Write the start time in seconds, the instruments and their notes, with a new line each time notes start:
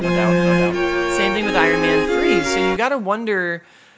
0.00 cello F3, viola F4, violin C5 G#5
0.73 cello A#3, violin C#5 G5
1.38 cello C4, viola D#4, violin G#4 G#5
2.07 cello C#4, viola F4, violin F5
2.44 viola F#4, violin A#4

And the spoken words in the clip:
No doubt, no doubt. Same thing with Iron Man 3. So you got to wonder